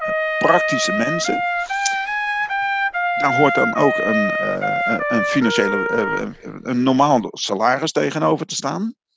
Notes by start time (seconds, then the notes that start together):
0.00 D#5
1.23 F5
1.68 G5
2.06 G#5
2.49 G5
2.93 F5
3.74 D#5
4.60 F5
4.98 D5
5.41 A#4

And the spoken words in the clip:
praktische mensen. Daar hoort dan ook een, uh, een financiële, uh, een normaal salaris tegenover te staan.